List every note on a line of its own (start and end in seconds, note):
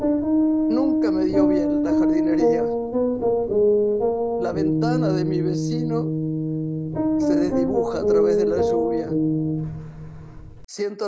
0.00 0.21 D4
0.21 1.28 D#4
1.33 1.86 D4
1.87 2.39 D#4
2.39 2.92 A#3
2.92 3.19 B3
3.21 3.48 A#3
3.49 4.00 G#3
4.00 4.52 A#3
4.52 6.94 D#3
6.95 7.20 D#4
7.20 7.47 D4
7.51 7.73 C4
7.73 7.99 A#3
8.00 8.54 G#3
8.56 9.07 A#3
9.07 9.60 D#3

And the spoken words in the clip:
Nunca me dio bien la jardinería. La ventana de mi vecino se desdibuja a través de la lluvia. Siento